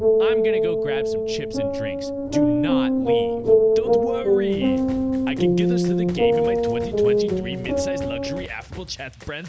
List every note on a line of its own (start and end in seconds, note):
0.00 1.54 A3
1.54 2.31 C#4
2.33 2.67 D4
2.67 3.05 C4
3.05 3.43 A#3
3.45 3.84 A3
3.86 4.24 A#3
4.24 4.60 G3
4.60 5.37 C4
5.38 6.15 F3
6.17 6.92 A#3
6.92 7.29 G#3
7.29 7.67 F#3
7.67 8.44 C#4